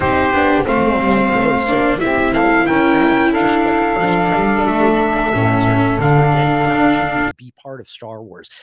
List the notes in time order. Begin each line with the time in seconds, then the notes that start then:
0.00 C4 D#4 G4 C5
0.32 B3 D4
0.65 A3 C4 C5 F5
0.99 G3
1.33 A3
1.66 A#3 D4
1.99 C4 E4 G4 E5
2.32 A4 F5
2.65 C#4 A#4 G5
3.31 D4 A4 F5
3.99 F3 D4
4.34 G3
4.66 A3 E5
5.33 A2 C#4
5.98 D3 D4 F5
6.67 D4